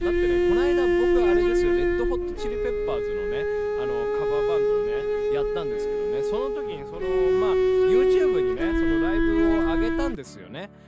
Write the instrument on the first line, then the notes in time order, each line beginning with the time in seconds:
viola
0.01 F4
2.37 G#4
7.00 F#4
8.58 E4